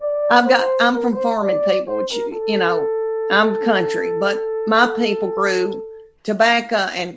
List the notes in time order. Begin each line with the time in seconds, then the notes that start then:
0.00 D5
0.44 C5
0.93 A#4
1.12 C5
1.40 D5
1.86 C5
2.11 A#4
2.32 A4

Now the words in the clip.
I've got I'm from farming people, which you know I'm country, but my people grew tobacco and